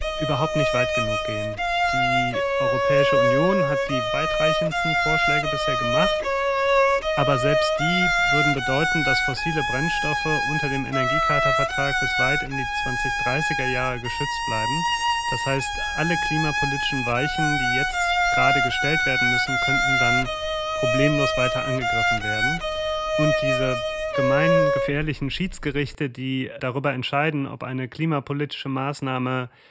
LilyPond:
\new Staff \with { instrumentName = "violin" } { \time 4/4 \tempo 4 = 77 dis''2 f''4 cis''4~ | cis''4 dis''4 f''4 dis''4 | cis''4 dis''4 f''4 fis''4 | gis''2 e''4 fis''4 |
gis''2 ais''2 | gis''2 fis''4 f''4 | fis''4 f''4 dis''2 | f''8 fis''8 dis''2 cis''4 | }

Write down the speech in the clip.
überhaupt nicht weit genug gehen. Die Europäische Union hat die weitreichendsten Vorschläge bisher gemacht. Aber selbst die würden bedeuten, dass fossile Brennstoffe unter dem Energiecharta-Vertrag bis weit in die 2030er Jahre geschützt bleiben. Das heißt, alle klimapolitischen Weichen, die jetzt gerade gestellt werden müssen, könnten dann problemlos weiter angegriffen werden. Und diese gemeinen, gefährlichen Schiedsgerichte, die darüber entscheiden, ob eine klimapolitische Maßnahme